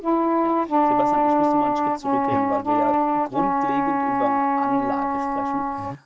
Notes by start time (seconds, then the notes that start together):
0.00 E4
0.66 D4
1.99 C#4
2.62 D4
3.29 C#4